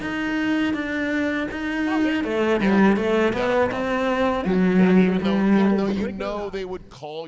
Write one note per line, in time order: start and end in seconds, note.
0.00 0.73 D#4
0.73 1.47 D4
1.51 2.24 D#4
2.24 2.60 A3
2.60 2.96 G3
2.96 3.33 A3
3.33 3.70 B3
3.71 4.44 C4
4.44 5.19 F#3
5.21 5.95 G3